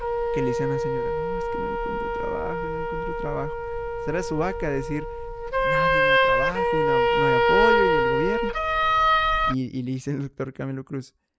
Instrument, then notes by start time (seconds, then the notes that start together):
oboe
0.00 A#4
5.52 C5
6.54 A#4
8.54 D#5